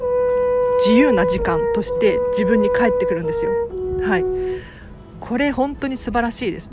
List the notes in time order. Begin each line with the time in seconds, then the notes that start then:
0.00 B4
1.38 A#4
1.86 B4
3.23 A#4
3.69 F#4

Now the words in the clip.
自由な時間として自分に返ってくるんですよ。はい。これ本当に素晴らしいです。